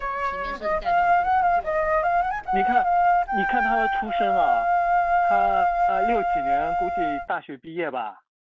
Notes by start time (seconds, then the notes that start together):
0.00 C#5
0.60 D#5
0.83 F5
1.23 F#5
1.42 F5
1.63 D#5
2.02 F5
2.22 F#5
2.31 G#5
2.45 F#5
2.84 F5
3.27 G5
4.05 F5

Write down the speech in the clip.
平面设计代表作做了。你看，你看他的出身啊，他啊六几年估计大学毕业吧，